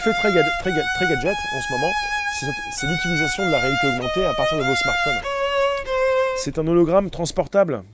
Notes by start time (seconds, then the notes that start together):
0.00 F5
0.64 F#5
1.24 G#5
2.77 F#5
3.38 F5
4.01 D#5
4.60 F5
5.23 C#5
5.85 C5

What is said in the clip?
fait très, très, très gadget en ce moment, c'est l'utilisation de la réalité augmentée à partir de vos smartphones. C'est un hologramme transportable.